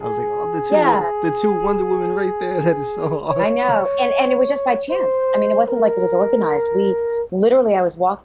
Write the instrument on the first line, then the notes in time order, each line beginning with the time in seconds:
horn
0.00 G#4
3.27 C#5
4.88 C5
5.66 A#4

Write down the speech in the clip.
I was like oh the two Yeah. the two wonder women right there. That is so awesome. I know, and and it was just by chance. I mean, it wasn't like it was organized. We literally, I was walk.